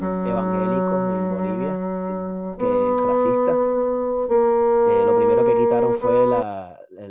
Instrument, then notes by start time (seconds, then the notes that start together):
bassoon
0.00 F#3
2.56 B3
4.28 A#3
6.00 B3